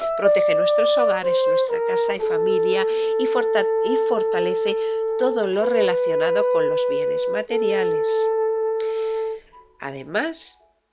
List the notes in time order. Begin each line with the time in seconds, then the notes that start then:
0.00 E5
0.23 D5
1.22 C5
1.68 A#4
2.19 A4
5.60 B4
7.49 A4